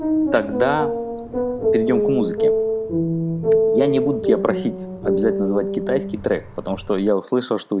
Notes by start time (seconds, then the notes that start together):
0.00 D#4
0.25 C#4
0.52 B3
0.77 A#3
1.33 B3
1.61 A3
1.86 G#3
2.37 A3
2.89 E3
3.43 A3
4.23 G3
4.49 F#3
5.04 G3